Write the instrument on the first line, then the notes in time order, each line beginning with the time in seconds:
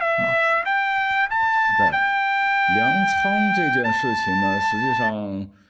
trumpet
0.00 E5
0.65 G5
1.30 A5
1.91 G5
3.83 A5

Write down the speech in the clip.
啊。对，粮仓这件事情呢，实际上